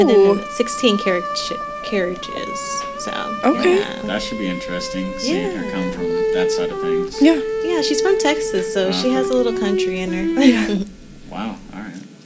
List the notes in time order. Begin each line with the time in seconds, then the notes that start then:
0.00 D5
2.23 C#5
2.98 D5
3.73 C5
5.58 B4
5.97 A4
6.70 G4
7.13 A4
8.98 G4
9.35 F#4
10.06 E4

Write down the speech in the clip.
and then sixteen carriage carriages. So Okay. yeah. That should be interesting, seeing her Yeah. come from that side of things. Yeah. Yeah, she's from Texas, so she has a little country in her. Yeah. Wow. All right.